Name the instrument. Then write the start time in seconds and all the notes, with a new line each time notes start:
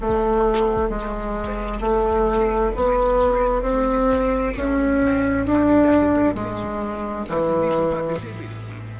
bassoon
0.00 A3
0.89 G#3
1.80 A3
2.75 B3
3.62 C4
4.56 C#4
5.45 D4
6.34 G#3
7.29 E3